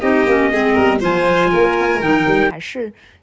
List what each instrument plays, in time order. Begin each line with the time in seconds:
0.00 tuba C4, clarinet D#4, violin G4, trumpet D#5
0.26 tuba A#3, clarinet C#4
0.51 tuba G#3, clarinet C4, violin G#4
0.73 tuba G3, violin A#4
1.00 tuba F3, clarinet F4, violin C5, trumpet G#5
1.50 tuba A#3, violin A#4
2.00 tuba D#3, clarinet D#4, trumpet G5
2.27 tuba G3